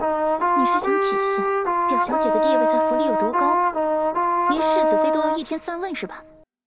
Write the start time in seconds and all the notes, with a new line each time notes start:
0.00 D#4
0.40 F4
0.83 G4
1.65 F4
2.10 D#4
3.32 F4
3.73 D#4
4.14 F4
4.57 D#4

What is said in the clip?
你是想体现表小姐的地位在府里有多高吧？连世子妃都要一天三问是吧？